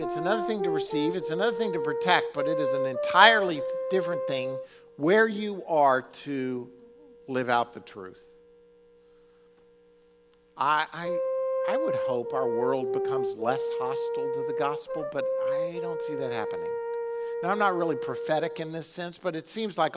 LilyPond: \new Staff \with { instrumentName = "horn" } { \time 4/4 \tempo 4 = 102 f'4 g'8 a'8 ais'2 | c''4 d''4 c''2 | ais'1~ | ais'1~ |
ais'2~ ais'8. c''4~ c''16~ | c''8. ais'4 g'4 ais'4~ ais'16~ | ais'4~ ais'16 c''16 d''16 c''4 ais'4~ ais'16~ | ais'1 | }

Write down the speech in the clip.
it's another thing to receive, it's another thing to protect, but it is an entirely different thing where you are to live out the truth. I, I, I would hope our world becomes less hostile to the gospel, but I don't see that happening. Now, I'm not really prophetic in this sense, but it seems like